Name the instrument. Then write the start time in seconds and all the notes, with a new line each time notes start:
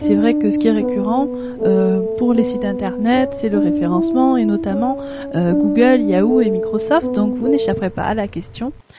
tuba
0.00 D4
0.79 B3
1.59 A3
2.33 B3
3.13 C#4
3.51 D4
3.90 E4
4.69 C#4
5.49 D4
6.27 A3
7.01 B3
7.42 A3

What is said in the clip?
c'est vrai que ce qui est récurrent euh, pour les sites internet, c'est le référencement, et notamment euh, Google, Yahoo et Microsoft. Donc, vous n'échapperez pas à la question.